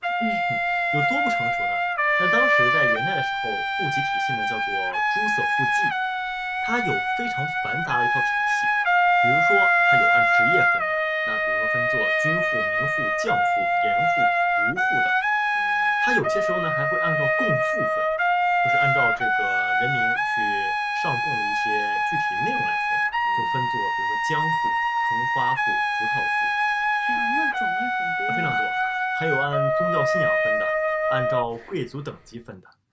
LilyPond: \new Staff \with { instrumentName = "trumpet" } { \time 4/4 \tempo 4 = 61 f''2 d''4 g''4~ | g''4 gis''4 fis''2 | gis''4 f''2 dis''4~ | dis''4. f''4. fis''8 gis''8~ |
gis''8 dis''2 f''4 fis''8~ | fis''8 gis''2. ais''8~ | ais''2 gis''2 | fis''2 dis''2 | }